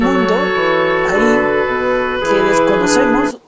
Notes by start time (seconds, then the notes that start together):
0.00 F#3 F#4 A4 C#5
0.54 E3
1.11 D3 B4
1.66 B2
2.21 E3 E4 G#4
2.76 D4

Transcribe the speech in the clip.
mundo ahí que desconocemos